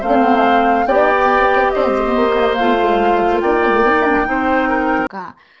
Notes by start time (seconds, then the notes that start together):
0.00 A3 C4 C5 F5
0.86 B3 G4 D5 G5
1.70 C4 C5 D#5
2.15 A#3
2.55 A3 F4 F5
3.40 A#3 D5 G5
3.84 D#4
4.02 D4
4.24 C4 D#4 C5
4.69 A#4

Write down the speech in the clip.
でもそれを続けて自分の体見てなんか自分が許せないとか